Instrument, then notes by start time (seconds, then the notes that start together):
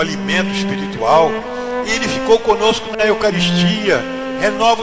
cello
0.00 G3
0.95 A3
1.42 B3
1.87 C4
2.34 A#3
2.79 A3
3.30 F3
3.75 C4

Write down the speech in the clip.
alimento espiritual. E Ele ficou conosco na Eucaristia, renova